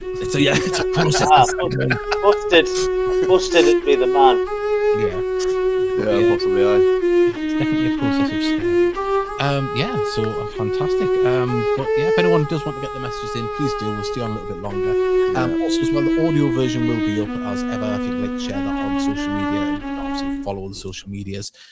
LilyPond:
\new Staff \with { instrumentName = "viola" } { \time 4/4 \tempo 4 = 94 fis'2. gis'4 | fis'4. f'8 fis'4 gis'4 | fis'4. f'8 fis'4 f'8 dis'8~ | dis'8 cis'8 dis'8 f'8 g'8 gis'4.~ |
gis'8 fis'4. gis'8 a'4 gis'8~ | gis'2. fis'4 | e'2 dis'4 b4~ | b4 cis'4 d'4 cis'4 | }